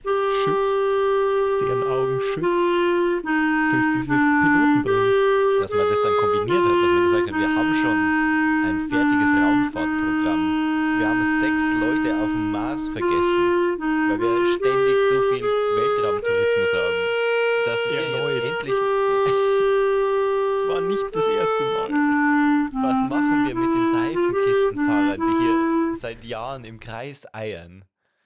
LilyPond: \new Staff \with { instrumentName = "clarinet" } { \time 4/4 \tempo 4 = 74 g'2. f'4 | dis'4 d'4 g'4 gis'4 | f'4 dis'2 d'4 | dis'1 |
f'4 dis'8 f'8 g'4 gis'4 | ais'2. g'4~ | g'2 a'4 d'4 | c'8 d'8 e'8. f'16 g'8 d'8 e'4 | }